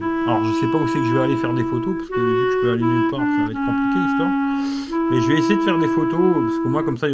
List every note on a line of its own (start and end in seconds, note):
0.00 2.07 E4
2.08 2.77 F#4
2.77 3.12 E4
3.13 3.48 D4
3.50 4.87 C#4
4.87 6.96 E4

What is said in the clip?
Alors, je sais pas où c'est que je vais aller faire des photos, parce que vu que je peux aller nulle part, ça va être compliqué, l'histoire. Mais je vais essayer de faire des photos, parce qu'au moins, comme ça, il y